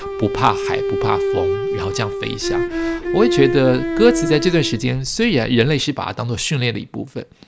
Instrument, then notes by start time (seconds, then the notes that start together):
viola
0.00 G4
2.41 F4
2.70 E4
3.03 F4
3.62 E4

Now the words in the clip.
不怕海，不怕风，然后这样飞翔。我会觉得鸽子在这段时间，虽然人类是把它当做训练的一部分，